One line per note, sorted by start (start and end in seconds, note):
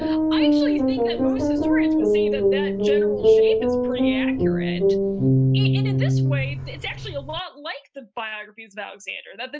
0.00 0.39 D#4
0.39 0.78 D4
0.78 0.97 C4
0.97 1.17 A#3
1.19 1.39 C4
1.39 1.59 D4
1.60 2.00 D#4
2.00 2.39 G#3
2.39 2.78 G3
2.78 3.18 G#3
3.21 3.60 A3
3.60 3.97 B3
3.97 4.37 C4
4.39 4.79 F3
4.79 5.19 G3
5.19 6.39 C3